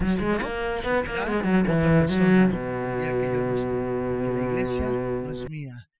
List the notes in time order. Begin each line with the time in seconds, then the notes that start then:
0.00 F#3
0.19 G#3
0.42 A#3
0.83 B3
1.06 A#3
1.26 G#3
1.43 F#3
1.67 E3
2.09 F#3
2.52 B2